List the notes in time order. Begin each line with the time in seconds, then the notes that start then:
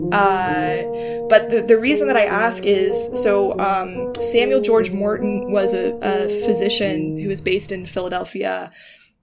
0.00 F3
0.19 G3
0.46 D#3
0.62 A#3
1.87 G#3
2.28 F#3
2.73 G#3
2.89 A#3
3.11 B3
3.52 F#3
3.95 B3
4.15 A#3
4.34 G#3
4.77 F#3
5.18 B3
5.60 A#3
6.02 G#3
6.41 A#3
6.83 D#3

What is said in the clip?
uh, but the, the reason that I ask is so um, Samuel George Morton was a, a physician who was based in Philadelphia